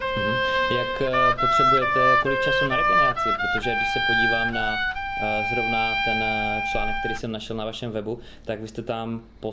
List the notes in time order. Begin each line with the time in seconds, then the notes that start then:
0.00 C5
1.12 D5
1.37 E5
1.80 D5
2.24 C5
2.69 D5
3.15 E5
3.38 F5
3.62 G5
4.52 F#5
4.94 G5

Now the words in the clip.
Mm-hmm. Jak eh, potřebujete, kolik času na regeneraci? Protože když se podívám na Eh, zrovna ten eh, článek, který jsem našel na vašem webu, tak vy jste tam po